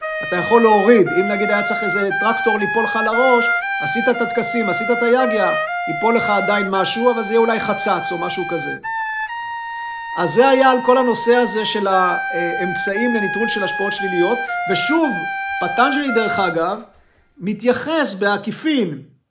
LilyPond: \new Staff \with { instrumentName = "trumpet" } { \time 4/4 \tempo 4 = 116 dis''2 f''2 | g''4 gis''4 f''4 g''4 | f''2 dis''4 f''4~ | f''4 g''2.~ |
g''4 a''4 ais''2~ | ais''2. g''4~ | g''4 gis''2 g''4 | f''4 g''2 f''4 | }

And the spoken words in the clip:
אתה יכול להוריד, אם נגיד היה צריך איזה טרקטור ליפול לך לראש, עשית את הטקסים, עשית את היגיה, ייפול לך עדיין משהו, אבל זה יהיה אולי חצץ או משהו כזה. אז זה היה על כל הנושא הזה של האמצעים לניטרול של השפעות שליליות, ושוב, פטנג'לי דרך אגב, מתייחס בעקיפין,